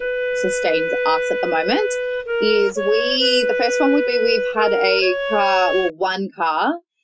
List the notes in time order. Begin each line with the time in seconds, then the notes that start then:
0.00 B4
2.25 A#4
2.75 C#5
3.19 B4
4.55 A#4
5.01 C#5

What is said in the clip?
sustains us at the moment is we the first one would be we've had a car well one car